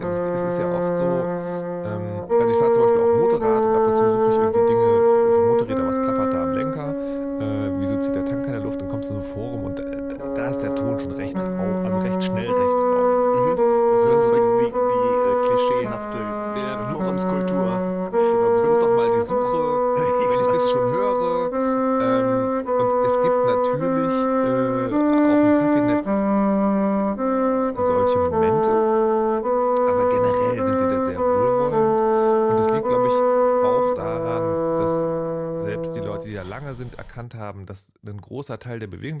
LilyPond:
\new Staff \with { instrumentName = "bassoon" } { \time 4/4 \tempo 4 = 53 f2 ais4 a4 | ais4 c'4 cis'2~ | cis'4 cis4 fis4 b4 | ais4 b4 gis4 fis4 |
ais4 b2 c'4 | b4 c'4 d'4 g4 | c'8 b8 a4 b4 c'8 b8 | a4 b4 e2 | }